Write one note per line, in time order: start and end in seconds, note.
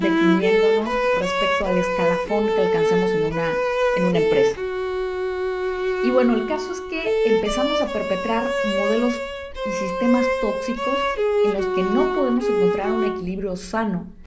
0.00 0.41 E4
0.41 0.82 A4
0.85 1.22 B4
1.22 1.63 C#5
1.64 2.26 B4
2.28 3.30 A4
3.30 4.12 B4
4.12 4.54 A4
4.56 7.03 F#4
7.03 7.44 A4
7.45 7.86 D5
7.86 9.52 C#5
9.55 10.76 C5
10.76 11.16 C#5
11.16 11.58 G#4
11.58 12.39 F#4
12.39 12.81 G#4
12.83 13.24 F#4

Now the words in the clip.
definiéndonos respecto al escalafón que alcancemos en una, en una empresa. Y bueno, el caso es que empezamos a perpetrar modelos y sistemas tóxicos en los que no podemos encontrar un equilibrio sano